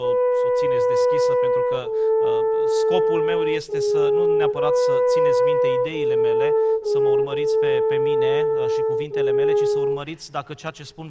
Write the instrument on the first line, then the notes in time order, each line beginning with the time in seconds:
horn
0.00 B4
1.83 A4
3.68 G#4
4.54 B4
5.91 A4
6.82 G#4
7.29 A4
9.10 G#4